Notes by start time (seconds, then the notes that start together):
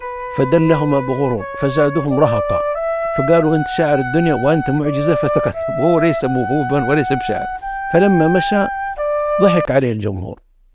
0.00 B4
1.38 C#5
2.09 D5
2.74 E5
3.43 F#5
4.82 D5
5.52 E5
6.21 F#5
7.60 G5
8.97 D5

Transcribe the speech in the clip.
فدلهما بغرور فزادهم رهقا فقالوا أنت شاعر الدنيا وأنت معجزة فتكلم وهو ليس موهوبا وليس بشاعر. فلما مشى ضحك عليه الجمهور.